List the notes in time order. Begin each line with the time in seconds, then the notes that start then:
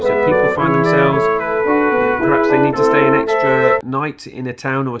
0.00 G#3 B3 B4 E5
0.28 F#3 A4 D5
0.56 E3 E4 G#4 C#5
0.84 D5
1.12 A3 A4 C#5
1.39 B4
1.65 D4 F#4
1.90 B3
2.19 E4 G#4
2.48 D4
2.72 A3 C4 E4 A4
3.27 A4 C5 E5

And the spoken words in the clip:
So people find themselves you know, perhaps they need to stay an extra night in a town or a